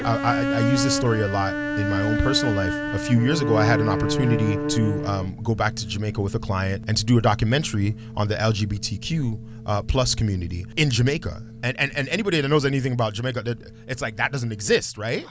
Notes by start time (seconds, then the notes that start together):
0.00 C#4
1.06 D4
3.14 D3
5.25 A3